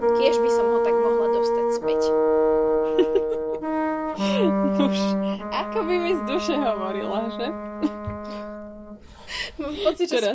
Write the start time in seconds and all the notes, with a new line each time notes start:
0.00 A#3
1.80 D#3
3.60 D#4
4.17 G3
5.38 G#3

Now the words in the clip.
Kiež by som ho tak mohla dostať späť. Nuž, ako by mi z duše hovorila, že? Mám pocit, že Teraz.